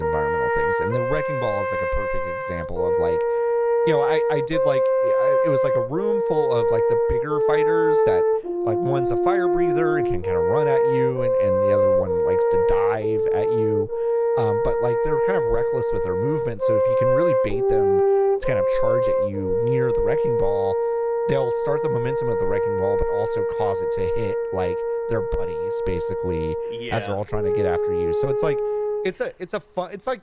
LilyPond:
\new Staff \with { instrumentName = "horn" } { \time 4/4 \tempo 4 = 66 ais'4 c''2 ais'4~ | ais'4 c''4. ais'4. | a'4~ a'16 f'2 ais'8.~ | ais'16 c''4 ais'4 a'4 ais'8.~ |
ais'2~ ais'16 c''4 g'8.~ | g'16 c''4 ais'2~ ais'8.~ | ais'1~ | ais'2 gis'2 | }